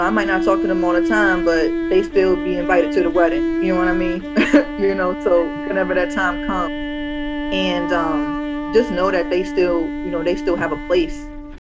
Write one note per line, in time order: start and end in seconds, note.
0.00 2.11 E4
2.11 3.14 D4
3.14 4.20 E4
4.21 11.57 D4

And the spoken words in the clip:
i might not talk to them all the time but they still be invited to the wedding you know what i mean you know so whenever that time comes and um just know that they still you know they still have a place